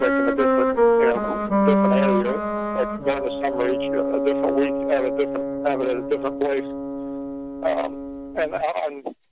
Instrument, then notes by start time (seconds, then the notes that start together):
bassoon
0.00 C#4
0.37 C4
0.75 A#3
1.15 G#3
1.49 G3
2.24 G#3
2.99 C#3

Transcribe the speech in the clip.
like in a different, you know, different area, like during the summer, each a different week, have a different, have it at a different place. Um, and I, I'm,